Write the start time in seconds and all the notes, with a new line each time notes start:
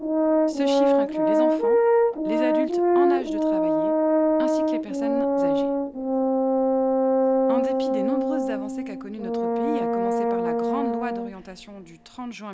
0.00 D#4
0.52 C#4
1.06 D#4
1.59 A#4
2.15 D#4
2.68 F4
3.24 D#4
4.87 C#4
5.93 C4
9.17 A#3